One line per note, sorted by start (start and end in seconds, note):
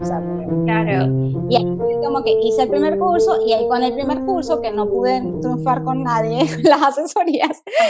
0.00 0.43 F3
0.47 0.88 E3
0.88 1.33 C3
1.34 1.78 F3
1.79 2.22 A#3
2.22 2.67 A3
2.67 3.12 G3
3.12 3.56 A3
3.56 4.00 A#3
4.02 4.46 C4
4.46 4.66 A#3
4.66 4.87 G#3
4.87 5.20 G3
5.22 5.34 F3
5.34 6.66 D#3